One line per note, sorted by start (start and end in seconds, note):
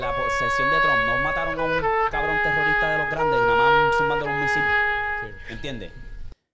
0.00 1.56 C#5
1.56 1.82 B4
1.82 2.08 A4
2.12 3.17 G#4
3.17 4.24 A#4
4.24 5.30 G#4